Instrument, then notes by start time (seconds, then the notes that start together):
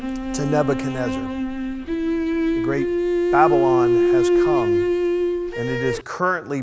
viola
0.00 C4
1.87 E4
2.76 F4
5.52 A#4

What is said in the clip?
to Nebuchadnezzar. The great Babylon has come, and it is currently